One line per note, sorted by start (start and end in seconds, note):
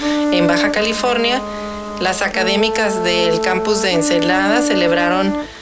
0.00 0.75 D4
0.75 2.31 G#3
2.32 3.88 A3
3.89 5.45 D4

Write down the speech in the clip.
en Baja California, las académicas del campus de Encelada celebraron